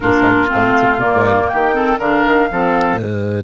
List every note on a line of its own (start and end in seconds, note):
0.00 0.51 A#3
0.00 0.48 D4
0.00 1.51 F4
0.00 0.48 A#4
0.48 1.01 A3
0.48 0.98 C4
0.48 0.99 F5
0.99 1.73 A#3
0.99 1.51 A#3
0.99 1.48 D5
1.48 1.99 D#3
1.48 1.74 G4
1.48 1.98 G5
1.73 1.98 C4
1.73 1.98 A4
1.98 2.24 D3
1.98 2.50 D4
1.98 2.48 A#4
1.98 2.99 F5
2.25 2.50 D#3
2.50 2.99 F3
2.50 2.99 C4
2.50 2.99 A4